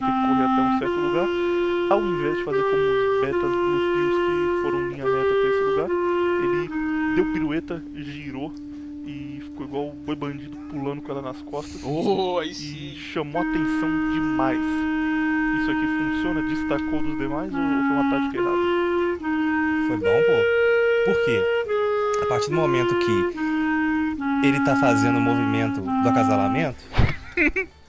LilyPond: \new Staff \with { instrumentName = "clarinet" } { \time 4/4 \tempo 4 = 72 c'4 f'2 g'4 | f'2 g'4 f'4 | dis'4 d'2.~ | d'1 |
dis'1~ | dis'4 cis'4 f'4 dis'4 | ais'2 gis'4 f'4 | dis'4 cis'2 c'4 | }